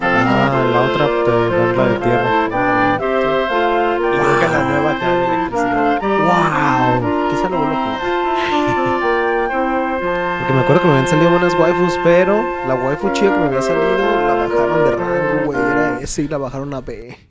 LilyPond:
<<
  \new Staff \with { instrumentName = "flute" } { \time 4/4 \tempo 4 = 120 f''4 c''4 d''4 c''4 | f''8 a''8 g''4 e''4 f''4 | g''2 a''4 f''4 | ais''4 a''4 ais''2 |
a''2 g''2 | a''1~ | a''2 f''4 e''4 | f''4 d''4 c''4 ais'4 | }
  \new Staff \with { instrumentName = "oboe" } { \time 4/4 a'8 ais'8 c''4. ais'8 a'8 ais'8 | c''4 d''4 c''2 | d''4 c''2 ais'8 c''8 | d''4 c''4 ais'4 c''4~ |
c''4 d''2 c''4~ | c''1~ | c''2 ais'4 c''4~ | c''4 ais'4 a'4 f'4 | }
  \new Staff \with { instrumentName = "clarinet" } { \time 4/4 c'4 f'2.~ | f'8 e'8 d'4 g'4 f'4~ | f'4 e'4 f'8 e'8 d'4 | g'8 f'8 dis'4 f'4 c'4 |
f'2. e'4 | f'1~ | f'2. g'4 | f'2~ f'8 dis'8 d'4 | }
  \new Staff \with { instrumentName = "bassoon" } { \time 4/4 f8 g8 a4 ais4 f8 g8 | a4 b4 c'4 a4 | ais4 c'4 f4 ais8 a8 | g4 c'4 d'4 e'4 |
f'8 e'8 d'8 c'8 ais4 c'4 | f1~ | f4 f'4 cis'8 d'8 c'8 ais8 | a4 ais4 f4 ais,4 | }
>>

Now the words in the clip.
cambiar Ah, en la otra te dan la de tierra. Órale. Ujú, Sí. Y creo que en la nueva te dan electricidad. ¡Wow! Quizá lo vuelvo a jugar. Porque me acuerdo que me habían salido buenas waifus, pero la waifu chida que me había salido la bajaron de rango, güey. Era S y la bajaron a B.